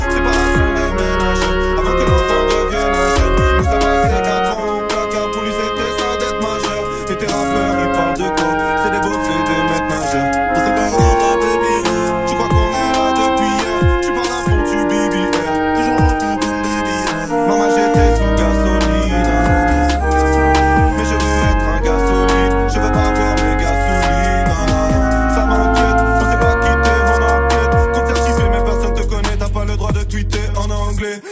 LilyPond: <<
  \new Staff \with { instrumentName = "flute" } { \time 4/4 \tempo 4 = 66 cis''2 dis''4 f''8 dis''8 | f''8 fis''8 dis''2. | f''4 g''4 gis''4 f''4 | g''8 gis''16 ais''16 gis''4 g''4 gis''4~ |
gis''4 g''4 gis''4 f''4 | dis''4 f''4 g''4 gis''4 | fis''2 f''4 dis''4 | f''4 cis''2. | }
  \new Staff \with { instrumentName = "oboe" } { \time 4/4 gis'4 ais'4 c''4 cis''8 c''8 | cis''8 dis''8 c''2. | cis''8 c''8 ais'4 c''4 gis'4 | cis''4 c''2. |
ais'2 c''4 ais'4~ | ais'4 gis'4 g'4 c''4 | cis''4 gis'2~ gis'8 fis'8 | f'1 | }
  \new Staff \with { instrumentName = "clarinet" } { \time 4/4 f'4 fis'2 gis'8 fis'8 | gis'8 ais'8 gis'2.~ | gis'4 dis'2 cis'8 dis'8 | f'2 e'4 f'4~ |
f'4 dis'2 d'4 | dis'4 d'4 dis'2 | cis'4 dis'4 cis'4 c'4~ | c'4 ais2. | }
  \new Staff \with { instrumentName = "bassoon" } { \time 4/4 cis'4 fis4 f8 dis8 cis4 | cis'8 fis8 gis2. | cis'4 dis'4 gis4 cis'8 c'8 | ais4 f4 c'4 f'4 |
d'4 dis'4 gis4 ais4 | g4 f4 dis4 gis4 | ais4 c'4 cis'4 gis4 | a4 ais2. | }
>>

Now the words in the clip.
Séparation des ménageurs, avant que l'enfant devienne un jeune. Nous ça passait 4 ans au placard, pour lui c'était sa dette majeure. Et tes rappeurs, ils parlent de quoi? C'est des beaufs, c'est des maîtres nageurs. Oh, c'est le bonhomme, la bébinaire. Tu crois qu'on est là depuis hier? Tu parles à fond, tu BBR. Toujours Maman, j'étais sous gasoline. Mais je veux être un gars solide. Je veux pas voir mes gasolines. Non, non, non. Ça m'inquiète. On s'est pas quitté, on enquête. Compte certifié, mais personne te connaît. T'as pas le droit de tweeter en anglais.